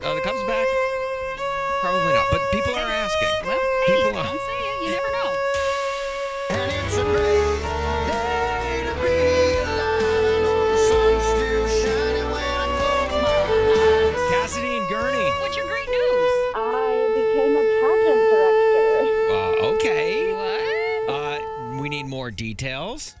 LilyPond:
\new Staff \with { instrumentName = "violin" } { \time 4/4 \tempo 4 = 87 c''2 cis''2 | dis''4 c''4 cis''2~ | cis''2 gis'4 ais'4~ | ais'4 b'4 a'2~ |
a'2 cis''4 d''8 a'8~ | a'8 b'8 cis''2 b'4 | a'1~ | a'1 | }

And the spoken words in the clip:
are the Cubs back? Probably not, but people are asking. Well, hey, People are- don't say it. You never know. Eyes. Cassidy and Gurnee. What's your great news? I became a pageant director. Uh, okay. What? Uh, we need more details.